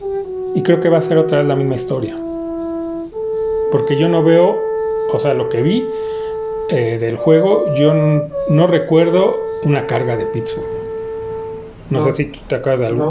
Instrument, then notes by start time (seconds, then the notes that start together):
horn
0.00 G4
0.24 F#4
1.97 E4
3.12 A4
7.16 D5
8.30 C#5
8.87 A4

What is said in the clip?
Y creo que va a ser otra vez la misma historia. Porque yo no veo, o sea, lo que vi eh, del juego, yo no recuerdo una carga de Pittsburgh. No, No. sé si tú te acuerdas de algo, No.